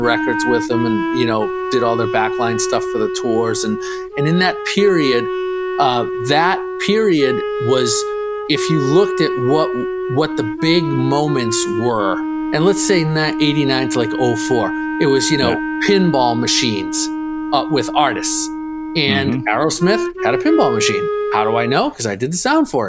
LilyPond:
\new Staff \with { instrumentName = "clarinet" } { \time 4/4 \tempo 4 = 88 dis'4 e'4 fis'2~ | fis'2 gis'4 fis'4~ | fis'2~ fis'8 gis'4.~ | gis'8 fis'2~ fis'8 dis'8 e'8~ |
e'8 f'4 dis'2~ dis'8~ | dis'1~ | dis'1~ | dis'4 f'8 fis'8 gis'2 | }